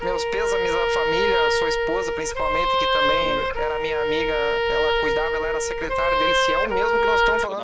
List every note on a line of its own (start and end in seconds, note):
0.00 2.35 A#4
2.35 3.53 C5
3.55 5.89 A#4
5.89 6.68 C5
6.70 7.46 A#4